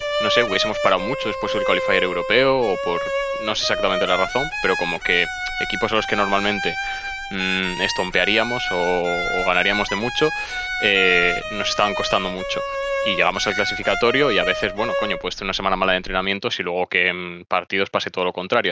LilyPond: \new Staff \with { instrumentName = "violin" } { \time 4/4 \tempo 4 = 126 d''4 dis''8 d''8 c''2~ | c''4. cis''2 dis''8~ | dis''8 f''8 fis''8 gis''4 fis''4.~ | fis''8 g''2. gis''8 |
ais''4 fis''2 f''4 | fis''8. b''16 gis''4 fis''4 f''4 | dis''2 cis''2 | fis''4 f''8 dis''4. cis''4 | }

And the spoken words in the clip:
no sé, hubiésemos parado mucho después del qualifier europeo o por, no sé exactamente la razón, pero como que equipos a los que normalmente mm, estompearíamos o, ganaríamos de mucho, eh, nos estaban costando mucho y llegamos al clasificatorio y a veces, bueno, coño, puedes tener una semana mala de entrenamientos y luego que en partidos pase todo lo contrario.